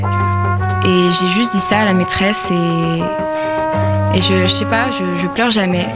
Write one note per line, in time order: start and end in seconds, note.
0.03 0.59 F4
0.59 2.99 F#4
2.99 4.18 D#4
4.18 5.38 C#4